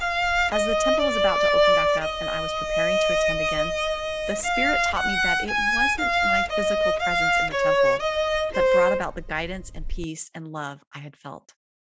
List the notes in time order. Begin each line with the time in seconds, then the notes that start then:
0.00 F5
0.52 D#5
0.99 D5
2.01 D#5
4.43 F5
4.96 F#5
5.48 G#5
5.97 F5
6.49 D#5
6.99 F5
7.51 C#5
7.99 D#5
8.53 C5